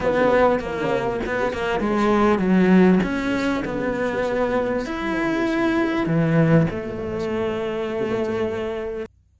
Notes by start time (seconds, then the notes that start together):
0.00 B3
0.59 A#3
1.26 B3
1.53 A#3
1.80 G#3
2.38 F#3
3.03 C#4
3.64 B3
4.85 E4
6.06 E3
6.70 A3